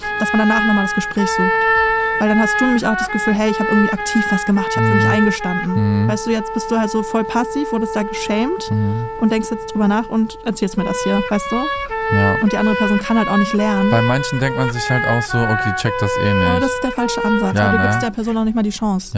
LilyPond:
\new Staff \with { instrumentName = "oboe" } { \time 4/4 \tempo 4 = 106 gis'2 a'2 | gis'4 fis'8 gis'8 a'4 gis'4 | a'4. gis'8 a'2~ | a'1~ |
a'2. b'4 | cis''4 a'4 b'4 cis''4 | b'4. ais'8 gis'4 fis'4 | b'2 ais'4 fis'4 | }